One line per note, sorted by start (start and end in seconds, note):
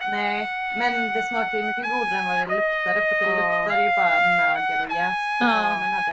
0.00 1.83 F#5
1.83 2.44 G#5
2.48 3.69 D#5
3.69 4.55 F5
4.55 4.86 F#5
4.89 6.11 G#5